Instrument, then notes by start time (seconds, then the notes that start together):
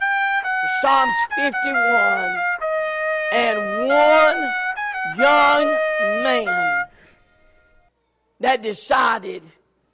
trumpet
0.00 G5
0.43 F#5
0.84 A#5
1.30 G#5
1.52 F#5
1.73 F5
2.16 F#5
2.36 F5
2.60 D#5
3.89 F5
4.31 F#5
4.76 G#5
4.93 F#5
5.17 F5
5.58 D#5
6.45 F5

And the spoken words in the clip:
Psalms 51 and one young man that decided,